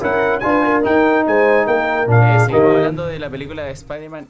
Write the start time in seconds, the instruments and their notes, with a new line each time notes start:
0.00 tuba C#4, trombone E4, horn A#4, trumpet F#5
0.39 tuba D4, trombone F4, horn B4, trumpet G#5
0.64 horn A#4
0.82 trombone D#4, tuba D#4, trumpet G5
1.26 tuba G#3, horn C5, trumpet G#5
1.66 tuba A#3, horn A#4, trumpet G5
2.06 tuba A#2, trombone D4, trumpet F5
2.29 horn G#4
2.50 tuba D#3, trombone A#3, horn G4, trumpet D#5